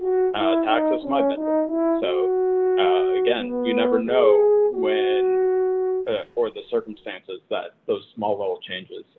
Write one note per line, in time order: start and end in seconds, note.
0.00 0.34 F#4
0.36 0.66 E4
0.66 1.00 D#4
1.02 1.35 C#4
1.35 1.67 D#4
1.67 2.01 E4
2.01 3.36 F#4
3.38 4.06 B3
4.06 4.73 G#4
4.73 6.07 F#4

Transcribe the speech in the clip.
uh, to access my bedroom. So uh, again, you never know when uh, or the circumstances that those small little changes.